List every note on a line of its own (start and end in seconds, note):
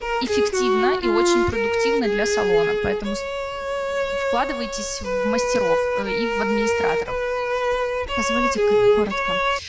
0.00 0.26 A#4
0.27 0.52 G#4
0.52 1.02 F#4
1.02 1.52 F4
1.52 2.01 A#4
2.01 3.02 G#4
3.03 5.04 C#5
5.04 6.04 B4
6.04 7.05 A#4
7.05 8.06 B4
8.08 8.56 C#5
8.56 9.06 G#4
9.10 9.59 C#5